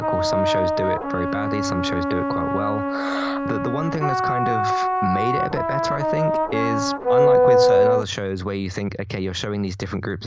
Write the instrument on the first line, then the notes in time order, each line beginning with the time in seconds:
trombone
0.00 D#4
1.02 C#4
4.00 F#4
5.54 E4
5.99 D#4
6.50 C#4
7.03 B3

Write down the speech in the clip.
Of course, some shows do it very badly, some shows do it quite well. The, the one thing that's kind of made it a bit better, I think, is unlike with certain other shows where you think think, okay, you're showing these different groups